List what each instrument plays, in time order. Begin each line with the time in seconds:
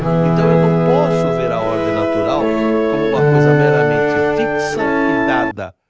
0.00 double bass E3, horn B3, viola G#4, clarinet E5
1.58 double bass G#3, horn E4, viola B4
2.38 double bass A3, viola A4, clarinet C#5
3.15 double bass D3, horn D4, clarinet F#5
3.94 double bass D4
4.36 clarinet G5
4.74 double bass C#4, horn E4, clarinet A5